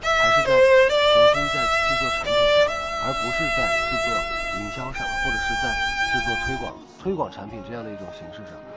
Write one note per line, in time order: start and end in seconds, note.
0.03 0.45 E5
0.45 0.89 C5
0.89 1.34 D5
1.34 2.23 E5
2.25 2.67 D5
2.67 4.91 E5
4.94 6.70 G5